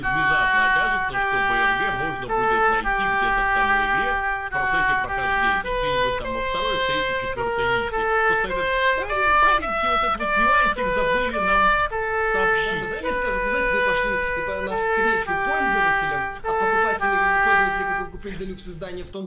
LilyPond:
\new Staff \with { instrumentName = "oboe" } { \time 4/4 \tempo 4 = 106 fis'2 g'2 | a'4 g'2. | fis'4 g'4 b'4 c''4~ | c''4 ais'4 a'4 c''4 |
d''4 e''4 d''4 b'4 | d''4 a'2 b'4~ | b'2 a'4 g'4~ | g'4 a'4 g'2 | }